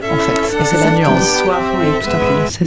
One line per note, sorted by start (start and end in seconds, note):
0.00 0.50 C#4
0.00 0.50 E4
0.00 1.01 A4
0.00 0.49 E5
0.49 1.49 D4
0.49 1.01 D4
0.49 0.99 F#5
1.01 1.51 B3
1.01 1.79 G4
1.01 1.51 G5
1.49 1.99 C4
1.49 2.01 C4
1.49 2.49 E5
1.80 2.02 A4
2.02 2.49 G#3
2.02 2.49 B3
2.02 2.49 B4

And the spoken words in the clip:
en fait. C'est la nuance. L'histoire, oui, tout à fait. C'est